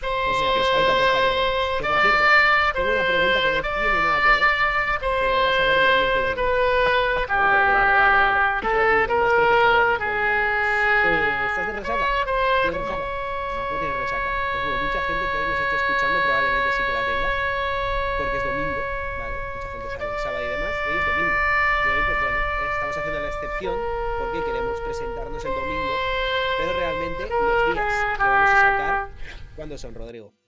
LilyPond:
\new Staff \with { instrumentName = "oboe" } { \time 4/4 \tempo 4 = 66 c''2 d''4 c''4 | d''4. c''4. b'4 | g'4. a'8 ais'4 gis'4~ | gis'4 cis''8 c''8 cis''2~ |
cis''1~ | cis''2 d''2~ | d''2 ais'2 | c''2 ais'8 gis'8 g'4 | }